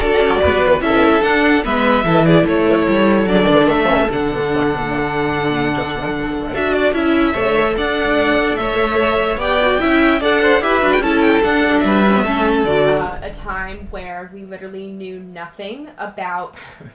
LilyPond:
<<
  \new Staff \with { instrumentName = "violin" } { \time 4/4 \tempo 4 = 147 d''2 e''4 fis''4 | e''4. d''8 cis''2 | d''4 e''4 fis''2~ | fis''1 |
e''8 d''8 e''2 fis''4~ | fis''4 e''2 g''4~ | g''4 fis''4 e''8. g''16 a''8 g''8 | fis''4 e''2 d''4 | }
  \new Staff \with { instrumentName = "violin" } { \time 4/4 a'4 b'4 a'2 | b'4 a'8 gis'8 a'2~ | a'1~ | a'1~ |
a'2 cis''4 d''4~ | d''4 cis''2 d''4 | e''4 d''8 c''8 b'4 a'4~ | a'4 b'4 a'2 | }
  \new Staff \with { instrumentName = "viola" } { \time 4/4 fis'2 e'4 d'4 | b4 e'2. | d'4. cis'8 d'2~ | d'1 |
fis'4 e'4 a'2~ | a'2. g'8 fis'8 | e'4 a'4 g'8 fis'8 e'4 | d'4. cis'16 b16 cis'4 fis'4 | }
  \new Staff \with { instrumentName = "cello" } { \time 4/4 d'8 cis'8 b4 cis'4 d'4 | gis4 e4 a4 g4 | fis8 d8 a4 d2~ | d1 |
d'4 cis'4 a4 d'4~ | d'4 a2 b4 | cis'4 d'4 e'8 d'8 cis'4 | d'4 g4 a4 d4 | }
>>